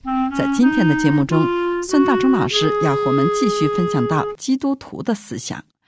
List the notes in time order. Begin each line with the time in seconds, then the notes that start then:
0.04 C4
0.29 C#4
0.60 D#4
1.29 F4
1.87 F#4
2.50 G#4